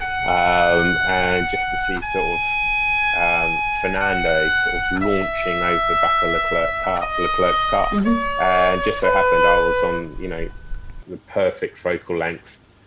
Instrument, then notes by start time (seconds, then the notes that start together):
oboe
0.00 F#5
2.01 G#5
4.00 F#5
5.00 E5
7.00 D#5
8.04 C#5
9.02 B4